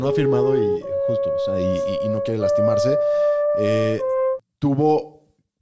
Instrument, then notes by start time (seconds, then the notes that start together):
horn
0.00 G#4
0.81 C#5
2.38 D5
3.98 C5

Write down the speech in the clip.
no ha firmado y justo, o sea, y, y- y no quiere lastimarse. Eh, tuvo